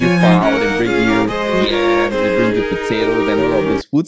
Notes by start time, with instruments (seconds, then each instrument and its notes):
0.00 cello F3, viola F4, violin C#5 G#5
0.19 viola D#4, violin C5
0.39 cello A#3, viola C#4, violin A#4 F#5
0.62 viola D#4
0.83 cello C#4, viola F4, violin G#4 F5
1.07 viola G4, violin A#4
1.26 cello G#3, viola G#4, violin C5 D#5
1.48 viola F#4
1.68 cello A#3, viola F4, violin A#4 C#5
2.10 cello C4, viola D#4, violin G#4 C5
2.34 cello C#4
2.54 cello D#4, violin A#4
2.98 violin G4
3.37 cello D#3
3.62 viola C#4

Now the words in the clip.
you fowl, they bring you yams, they bring you potatoes and all of this food